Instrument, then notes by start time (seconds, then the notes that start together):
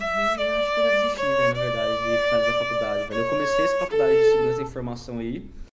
violin
0.00 E5
0.37 D5
1.17 C#5
1.54 D5
3.12 C#5
3.90 A4